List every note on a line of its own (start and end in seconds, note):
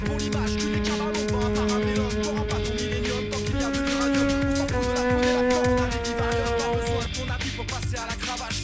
0.01 3.52 G#3
3.52 4.70 C#4
4.72 5.88 B3
5.88 7.05 A#3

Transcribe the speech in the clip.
Pour l'image, tu n'es qu'un ballon devant un paramélum T'auras pas ton millénium tant qu'il y a de l'uranium. On s'en fout de la faune et la flore, on a des vivariums. Pas besoin de ton avis pour passer à la cravache.